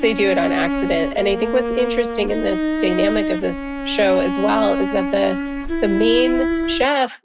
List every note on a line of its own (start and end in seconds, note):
0.00 1.13 C#4
1.16 2.28 A#3
2.28 3.41 D#4
3.41 5.68 C#4
5.68 6.81 E4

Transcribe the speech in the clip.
they do it on accident. And I think what's interesting in this dynamic of this show as well is that the the main chef,